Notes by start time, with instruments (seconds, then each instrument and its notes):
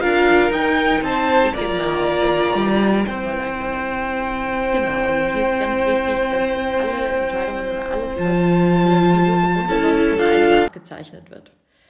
0.00 cello D4, viola F4, violin A#4 F5
0.49 cello D#4, viola D#4, violin G5
1.01 cello C4, violin C5 A5
1.53 cello A#3, viola F4, violin D5 A#5
2.54 cello G3
3.05 cello C4, viola E4, violin C5 G5
8.15 cello F3, viola F4, violin A5
9.67 cello C#4, viola E4, violin A4
10.18 cello D4, viola F4, violin F5